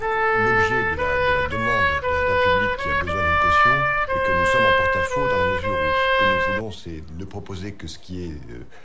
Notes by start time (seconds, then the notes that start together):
0.00 A4
0.97 B4
1.50 C#5
2.02 B4
2.77 C#5
3.05 D5
4.07 C5
5.10 B4
5.62 C5